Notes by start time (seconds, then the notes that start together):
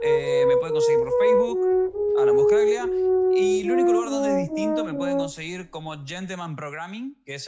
0.00 A#4
0.22 B4
0.65 A#4
1.06 B4
1.48 F#4
1.93 G#4
2.79 F#4
3.62 F4
4.04 C#4
4.47 D#4
4.90 C#4